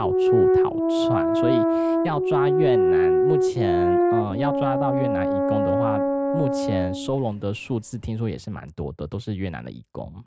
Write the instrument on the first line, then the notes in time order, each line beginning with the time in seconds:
horn
0.00 F#4
0.69 E4
2.13 F#4
3.54 F4
4.27 C#4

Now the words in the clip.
到处逃窜，所以要抓越南，目前呃要抓到越南移工的话，目前收容的数字听说也是蛮多的，都是越南的义工。